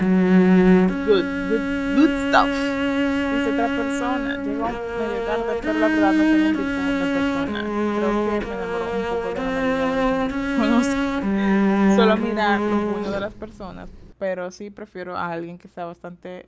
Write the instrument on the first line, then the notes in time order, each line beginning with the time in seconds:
cello
0.00 F#3
0.89 C#4
4.70 A#3
5.63 D#4
6.54 C#4
7.47 G#3
8.42 A#3
9.36 C4
10.30 C#4
11.22 G3
12.18 G#3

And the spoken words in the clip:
Good, good, good stuff. Dice otra persona, llegó medio tarde, pero la verdad no tengo un tipo de persona. Creo que me enamoró un poco de la mayoría de los hombres que conozco solo mirar lo bueno de las personas, pero sí prefiero a alguien que sea bastante